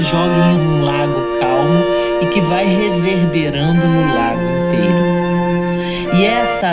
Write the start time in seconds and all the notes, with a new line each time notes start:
0.00 C4 D#4 D#5 A5
0.16 F4
0.54 A#3 D5 A#5
3.59 G5
3.75 C4 E4 C5
4.31 F3 F4 A5
6.03 A#3 D5 F5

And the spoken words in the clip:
joga em um lago calmo e que vai reverberando no lago inteiro. E essa